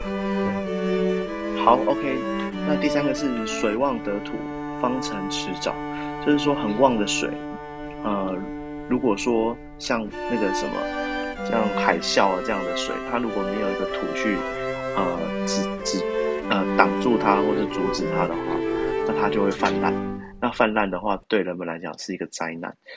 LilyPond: <<
  \new Staff \with { instrumentName = "violin" } { \time 4/4 \tempo 4 = 95 d''2. cis''4 | d''4 e''4 fis''2~ | fis''1~ | fis''1 |
a''4 g''4 f''4 e''4~ | e''4 d''4 e''2 | d''4 c''4 b'4 a'4 | b'8 c''8 a'2 g'4 | }
  \new Staff \with { instrumentName = "violin" } { \time 4/4 b'4 a'4 b'4 a'4~ | a'1~ | a'1~ | a'1 |
d''2 b'4 c''4~ | c''4 d''4. c''16 b'16 c''4 | b'4 a'4 d'2~ | d'4 e'16 fis'16 g'4 fis'8 d'4 | }
  \new Staff \with { instrumentName = "viola" } { \time 4/4 g'4 fis'4 e'2 | d'4. cis'8 d'2~ | d'1~ | d'1 |
f'4 d'4 g'2~ | g'1~ | g'4. fis'8 g'4 fis'4 | g'8 g8 e'4 a4 b4 | }
  \new Staff \with { instrumentName = "cello" } { \time 4/4 g4 fis4 gis4 a8 g8 | fis8 d8 a4 d2~ | d1~ | d1 |
d'4 b4 g4 c'4~ | c'4 b4 c'4 c4 | g4 a4 g4 d8 c8 | b,8 e8 c8 b,16 c16 d4 g,4 | }
>>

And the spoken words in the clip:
对，好，OK，那第三个是水旺得土，方成池沼，就是说很旺的水，呃，如果说像那个什么，像海啸啊这样的水，它如果没有一个土去，呃，止止呃挡住它或是阻止它的话，那它就会泛滥。那泛滥的话，对人们来讲是一个灾难。